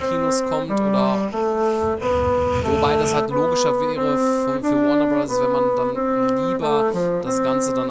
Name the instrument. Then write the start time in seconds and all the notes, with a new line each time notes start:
bassoon
0.00 C4
0.68 G3
1.31 A3
2.00 B3
2.63 A3
3.29 B3
3.95 C4
4.61 D4
5.27 B3
5.93 C4
6.61 A3
6.93 F3
7.24 C4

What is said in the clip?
Kinos kommt oder wobei das halt logischer wäre für, Warner Bros., wenn man dann lieber das Ganze dann